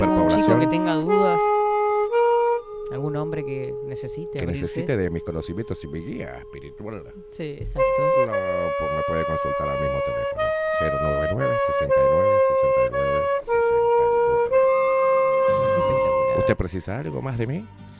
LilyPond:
\new Staff \with { instrumentName = "saxophone" } { \time 4/4 \tempo 4 = 116 dis'2 gis'2 | ais'4 gis'2.~ | gis'1~ | gis'2. c''4 |
cis''1 | dis''2 cis''4 c''4~ | c''4 cis''4 ais'2 | c''1 | }